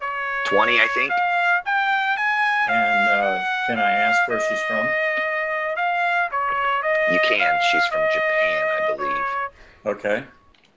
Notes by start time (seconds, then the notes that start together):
0.00 C#5
1.08 F5
1.65 G5
2.17 G#5
2.68 F5
3.21 F#5
3.75 F5
4.29 D#5
5.76 F5
6.31 C#5
6.82 D#5
7.38 F5
7.90 D#5
8.98 C#5